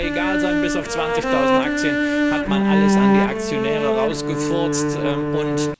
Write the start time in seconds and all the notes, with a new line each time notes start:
0.01 D4
0.84 A#3
1.23 C4
1.63 D4
2.47 G3
3.28 A3
4.11 D3